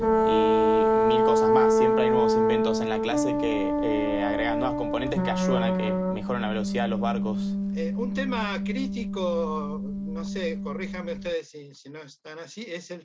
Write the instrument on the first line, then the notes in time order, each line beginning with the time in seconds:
bassoon
0.00 A3
3.08 D4
5.15 F#3
6.18 G3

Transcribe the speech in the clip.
y mil cosas más. Siempre hay nuevos inventos en la clase que agregan nuevas componentes que ayudan a que mejoren la velocidad de los barcos. Eh, un tema crítico, no sé, corríjanme ustedes si, si no están así, es el